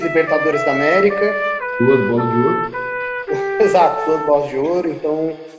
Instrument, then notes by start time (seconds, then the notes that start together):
trumpet
0.00 E5
0.26 D5
0.52 E5
1.09 D5
1.60 B4
2.17 A4
2.72 B4
3.27 G4
3.80 A4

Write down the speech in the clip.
Libertadores da América. Duas bolas de ouro. Exato, duas bolas de ouro. Então